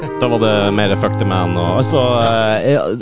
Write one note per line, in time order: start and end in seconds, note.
0.00 0.79 D#3
0.00 0.41 D#4
0.00 0.82 G4
0.00 0.78 A#4
0.43 0.82 C#4
0.82 2.38 G#2
0.82 2.38 C4
0.82 2.37 D#4
0.82 2.38 G#4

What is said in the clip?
Da var det mer Fuck the man og Altså, eh, ja,